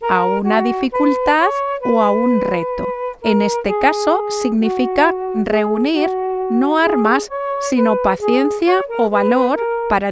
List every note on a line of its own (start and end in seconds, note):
0.01 0.41 A#4
0.41 0.87 F#4
0.91 1.37 B4
1.37 1.80 C#5
1.80 3.16 B4
3.21 3.64 A#4
3.64 4.55 G#4
4.57 5.47 F#4
5.47 5.89 G#4
5.89 6.80 F#4
6.80 7.25 G#4
7.27 7.73 C#5
7.73 8.17 B4
8.17 8.62 G#4
8.64 8.87 C#5
8.87 9.09 A#4
9.10 9.52 B4
9.52 9.97 A#4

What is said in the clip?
a una dificultad o a un reto. En este caso significa reunir no armas, sino paciencia o valor para